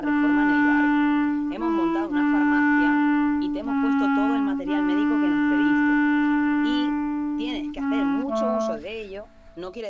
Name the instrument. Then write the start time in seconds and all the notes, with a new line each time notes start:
clarinet
0.00 D4
1.56 E4
2.07 D4
3.61 C#4
4.63 D4
7.74 C#4
8.26 A3